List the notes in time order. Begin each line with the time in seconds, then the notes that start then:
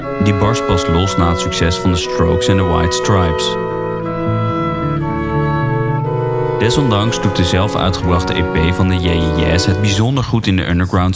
0.00 C#4 G#4 C#5 E5
1.00 F#3 F#4 B4
1.51 A#4
2.00 B3 B4 D#5
3.00 A3
4.01 G#3 E4 E5
4.99 A3 A4 C#5
6.01 D#3 F#4 B4
7.01 F3 C#4 G#4
8.00 F#3 F#4 A#4
9.01 D3 D#4 B4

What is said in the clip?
Die barst pas los na het succes van de Strokes en de White Stripes. Desondanks doet de zelf uitgebrachte EP van de Yeahs het bijzonder goed in de underground